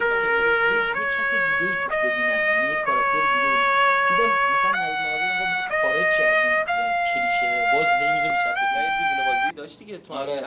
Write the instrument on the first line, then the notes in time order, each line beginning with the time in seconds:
trumpet
0.00 A#4
0.94 C#5
1.90 D#5
2.85 C#5
4.73 F#5
5.69 D#5
6.67 F5
8.55 G5